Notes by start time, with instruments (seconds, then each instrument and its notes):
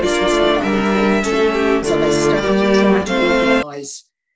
0.00 cello A#3, viola D4, violin F4 D5
0.30 cello A3
0.61 cello G3, violin A#4 E5
1.22 cello A3, viola C#4, violin A4
1.53 violin G4
1.82 cello D3, viola A3, violin F4 D5
2.42 cello G3, viola A#3, violin G4
3.05 cello A3, viola C4, violin C5 F5